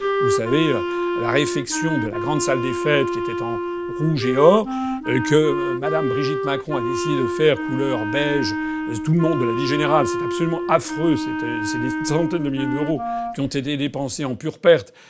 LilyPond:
\new Staff \with { instrumentName = "clarinet" } { \time 4/4 \tempo 4 = 144 g'4 f'2. | dis'4 f'2.~ | f'2 g'4 c'4 | dis'4 f'4 g'2 |
f'2 dis'2~ | dis'2 f'2~ | f'2 dis'2~ | dis'2 d'4 ais4 | }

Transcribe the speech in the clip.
Vous savez, euh, la réfection de la grande salle des fêtes qui était en rouge et or, euh, que euh, Madame Brigitte Macron a décidé de faire couleur beige, tout le monde de la vie générale, c'est absolument affreux. C'est des centaines de milliers d'euros qui ont été dépensés en pure perte,